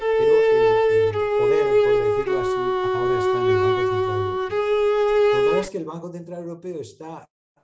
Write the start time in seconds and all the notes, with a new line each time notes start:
0.00 A4
1.13 G#4
2.26 F#4
4.50 G#4